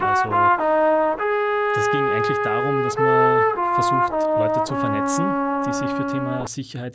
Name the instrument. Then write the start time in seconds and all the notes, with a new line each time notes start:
trombone
0.00 F#4
0.31 F4
0.59 D#4
1.18 G#4
2.96 A4
3.55 F4
4.10 D#4
4.68 C#4